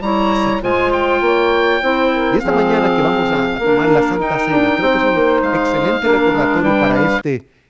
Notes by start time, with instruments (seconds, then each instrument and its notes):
0.00 bassoon G3, clarinet E4, saxophone C#5, oboe A#5
0.61 bassoon G#3, clarinet F4, saxophone C5, oboe G#5
0.92 oboe G5
1.20 bassoon A#3, saxophone C#5
1.81 bassoon C4, clarinet E4, saxophone C5
2.12 saxophone A#4
2.39 bassoon F3, clarinet C4, saxophone G#4, oboe F5
3.58 bassoon A#3, clarinet D4, saxophone A#4
4.17 bassoon D#4, clarinet D#4, oboe G5
4.50 bassoon D4
4.81 bassoon C4, saxophone C5
5.14 bassoon A#3
5.41 bassoon G#3, oboe F5
6.00 bassoon A#3, clarinet D4, saxophone A#4
6.32 bassoon G#3
6.60 bassoon G3, saxophone B4, oboe G5
6.94 oboe F5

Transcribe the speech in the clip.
a ser como Él. Y esta mañana que vamos a, tomar la Santa Cena, creo que es un excelente recordatorio para este,